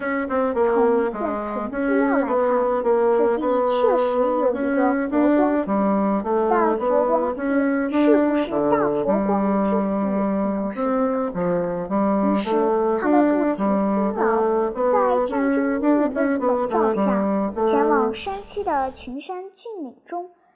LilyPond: \new Staff \with { instrumentName = "bassoon" } { \time 4/4 \tempo 4 = 106 cis'8 c'8 ais4 gis4 cis'4 | b4 ais4 b2 | cis'4 d'4 g4 a4 | b4 cis'4 d'4 d4 |
g2. c'4 | f4 g4 a4 d'4 | g4 a4 b4 cis'4 | d'8 cis'8 b8 a8 g4 a4 | }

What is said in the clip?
从现存资料来看，此地确实有一个佛光寺，但佛光寺是不是大佛光之寺，只能实地考察。于是他们不辞辛劳，在战争阴云的笼罩下，前往山西的群山峻岭中，